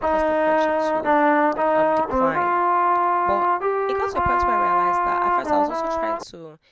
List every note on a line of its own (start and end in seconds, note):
0.02 1.04 D#4
1.04 1.55 D4
1.56 2.08 D#4
2.10 2.33 C4
2.33 3.60 F4
3.60 4.12 G4
4.15 5.44 F4
5.44 5.69 D4
5.69 6.21 E4